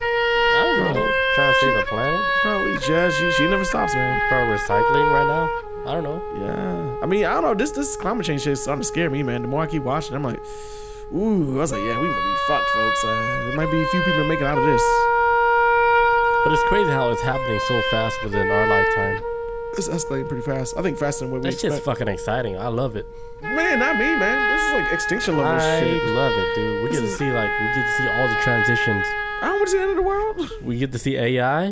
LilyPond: \new Staff \with { instrumentName = "oboe" } { \time 4/4 \tempo 4 = 64 ais'4 c''4 cis''4 c''4 | gis'4 ais'4 gis'2~ | gis'1~ | gis'8 cis''2 c''4 ais'8~ |
ais'2~ ais'8 c''4 a'8~ | a'8 ais'2.~ ais'8~ | ais'4 gis'2 ais'4~ | ais'4 gis'2. | }